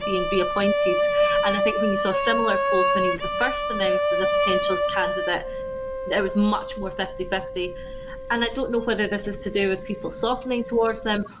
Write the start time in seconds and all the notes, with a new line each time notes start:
0.00 D5
2.10 C#5
3.19 D5
5.32 C5